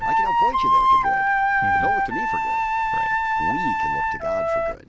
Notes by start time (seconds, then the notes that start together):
0.00 A5
0.25 A#5
0.52 C6
1.03 G5
2.09 A5
4.20 E5